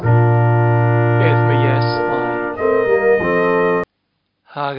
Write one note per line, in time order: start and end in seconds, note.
0.00 1.94 A#2
0.00 2.58 D4
0.00 2.55 F4
0.00 2.56 A#4
1.94 2.58 A#3
2.56 2.86 A3
2.56 2.87 C4
2.56 3.22 A#4
2.56 3.84 D#5
2.86 3.18 G3
2.86 3.19 A#3
3.19 3.83 F3
3.19 3.84 C4
3.19 3.84 A4